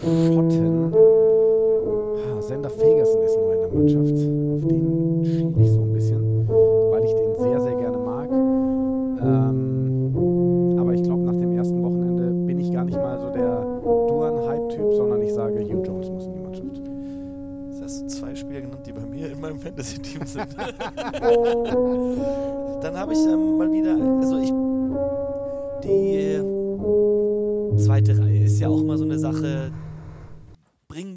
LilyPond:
\new Staff \with { instrumentName = "tuba" } { \time 4/4 \tempo 4 = 65 e4 a4 gis4 a4 | d4 e4 a,4 a4 | b4 c'4 c4 f4~ | f2 cis'8 b8 ais4 |
gis4 fis4 cis'2~ | cis'2. ais8 b8 | cis'4 dis'4 c'4 cis'4 | g4 gis4 gis,4 dis4 | }